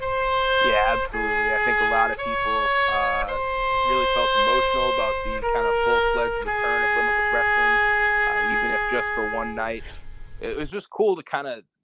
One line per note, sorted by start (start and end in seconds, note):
0.00 1.07 C5
1.12 2.17 G#4
2.17 3.24 C#5
3.27 5.41 C5
5.42 6.45 A#4
6.45 9.67 G#4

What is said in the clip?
Yeah, absolutely. I think a lot of people uh, really felt emotional about the kind of full fledged return of Limitless Wrestling, uh, even if just for one night. It was just cool to kind of